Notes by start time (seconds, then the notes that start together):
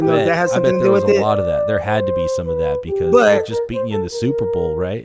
0.00 G4
0.42 C5
1.24 D5
1.85 C5
2.44 B4
2.87 G4
3.29 A4
3.50 A#4
3.72 C5
3.90 A4
4.11 A#4